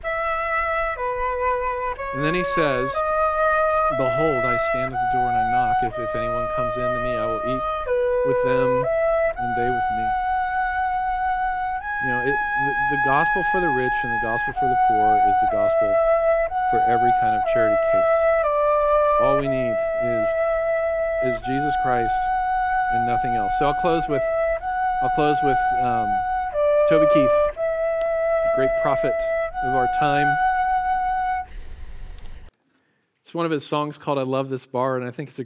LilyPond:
\new Staff \with { instrumentName = "flute" } { \time 4/4 \tempo 4 = 61 e''4 b'4 cis''4 dis''4 | e''4 fis''4 dis''2 | b'4 e''8 fis''2~ fis''8 | gis''2~ gis''8. fis''4 e''16~ |
e''8. fis''4 e''4 d''4 e''16~ | e''4.~ e''16 fis''2~ fis''16~ | fis''8 e''8 fis''2 d''4 | e''2 fis''2 | }